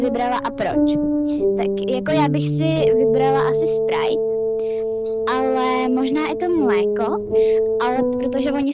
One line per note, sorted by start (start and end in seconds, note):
0.00 0.69 C#4
0.72 1.38 D4
1.38 2.07 G3
2.07 2.76 D3
2.77 6.56 A3
6.56 7.25 G#3
7.29 7.94 A3
7.94 8.63 B3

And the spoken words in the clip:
vybrala a proč? Tak jako já bych si vybrala asi Sprite, ale možná i to mléko, ale protože oni